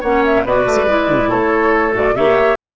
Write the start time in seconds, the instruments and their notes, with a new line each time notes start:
0.00 bassoon A#3, clarinet C#4, oboe C#5, flute F#5
0.24 flute E5
0.44 bassoon B3, clarinet F#4, oboe B4, flute D5
0.65 bassoon A3
0.86 bassoon G#3, clarinet E4
1.29 bassoon A3, oboe A4, flute C#5
1.92 clarinet F#4, flute D5
2.15 bassoon A#3, clarinet G4, oboe C#5, flute E5